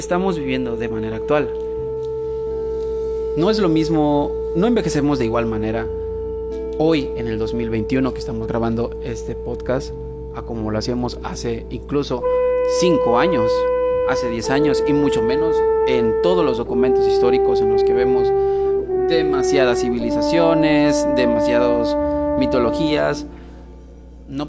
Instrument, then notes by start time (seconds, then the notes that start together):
horn
0.00 A4
12.20 B4
14.42 A4
16.65 G4
18.86 F#4
19.99 D4